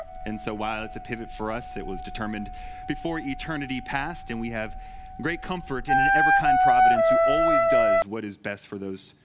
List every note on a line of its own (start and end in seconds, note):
0.00 5.87 F#5
5.87 6.40 G5
6.42 6.95 F#5
6.95 8.02 E5